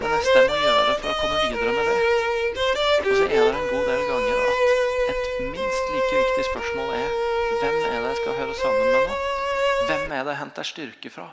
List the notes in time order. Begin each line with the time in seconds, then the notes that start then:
0.01 A#4
0.24 C5
0.48 D5
1.02 D#5
1.52 A#4
2.55 C5
2.75 D5
3.04 G4
3.29 A4
3.52 B4
5.55 C5
6.57 A#4
8.58 C5
9.07 C#5